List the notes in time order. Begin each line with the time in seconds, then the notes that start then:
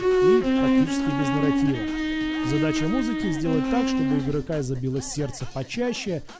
0.00 F#4
0.41 C4
0.86 C#4
1.73 D#4
3.43 C4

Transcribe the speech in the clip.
и практически без нарратива. Задача музыки сделать так, чтобы игрока забилось сердце почаще,